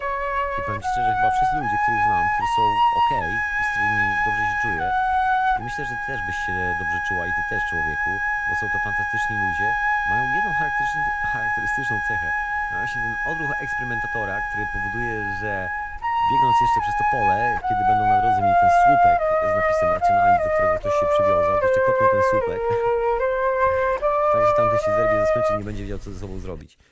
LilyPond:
\new Staff \with { instrumentName = "flute" } { \time 4/4 \tempo 4 = 75 cis''4 fis''4 gis''4 ais''4 | gis''2 fis''4 gis''4~ | gis''1~ | gis''1~ |
gis''1 | ais''4 gis''4 fis''4 f''4 | dis''4 f''8 dis''8 d''4 c''4 | ais'4 c''4 d''4 dis''4 | }